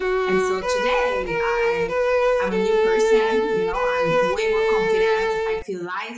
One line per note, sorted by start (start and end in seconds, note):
0.00 0.61 F#4
0.61 1.24 B4
1.26 1.88 A#4
1.88 2.50 B4
2.50 3.73 A4
3.73 4.36 B4
4.36 5.61 A4